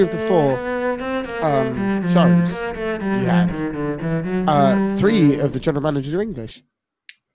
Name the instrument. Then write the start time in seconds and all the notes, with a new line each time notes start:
cello
0.00 A3
0.51 B3
0.99 C4
1.24 A#3
1.46 A3
1.76 G3
2.01 F3
2.50 A#3
2.75 A3
3.00 G3
3.23 F3
3.50 D#3
3.73 D3
4.01 E3
4.23 F#3
4.54 G3
5.01 D3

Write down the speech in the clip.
of the four um, shows you have, uh, three of the general managers are English.